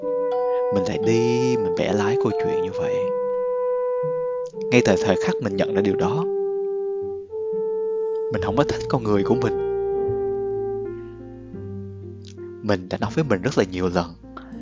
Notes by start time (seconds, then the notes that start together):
0.00 B4
0.90 A4
1.84 G4
2.28 A4
2.70 B4
4.53 A4
5.48 G4
7.29 A4
9.11 G4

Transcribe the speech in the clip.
mình lại đi, mình bẻ lái câu chuyện như vậy. Ngay từ thời khắc mình nhận ra điều đó, mình không có thích con người của mình. Mình đã nói với mình rất là nhiều lần